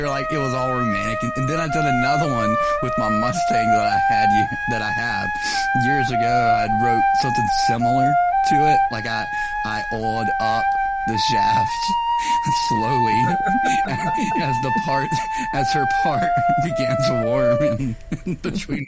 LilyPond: \new Staff \with { instrumentName = "flute" } { \time 4/4 \tempo 4 = 108 dis''2. f''4 | d''4 dis''4 f''4 g''4 | gis''2 g''4 f''4 | g''4 gis''8 g''8 f''4 g''4 |
gis''2 g''2 | a''4 ais''2 a''4 | g''4 a''2. | g''4 f''4 e''4 d''4 | }